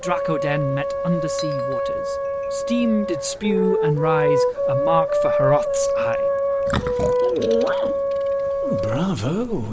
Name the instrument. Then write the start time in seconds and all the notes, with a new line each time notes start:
horn
0.00 C#5
3.40 A4
3.96 B4
4.54 C#5
5.07 D5
5.63 C#5
6.79 B4
7.36 C#5